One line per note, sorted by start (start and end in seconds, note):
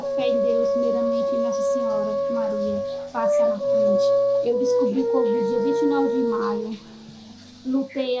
0.00 3.13 C#5
3.14 3.57 D5
3.57 4.47 C#5
4.49 4.94 B4
4.94 6.73 A#4